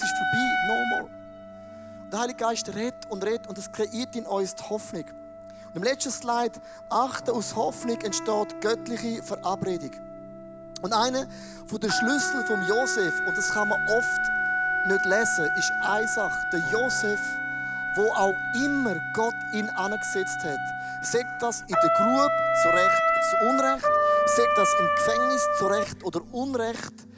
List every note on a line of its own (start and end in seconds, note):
0.00 1.02 F#5
1.02 11.88 E5
11.88 21.71 F#5
21.72 23.79 E5
23.82 25.89 D5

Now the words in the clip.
ist vorbei, no more. Und der Heilige Geist redet und redet und es kreiert in uns die Hoffnung. Und im letzten Slide, achte, aus Hoffnung entsteht göttliche Verabredung. Und einer von den Schlüssel vom Josef, und das kann man oft nicht lesen, ist eine Sache. Der Josef, wo auch immer Gott ihn angesetzt hat, sagt das in der Grube zu Recht oder zu Unrecht, sagt das im Gefängnis zu Recht oder Unrecht,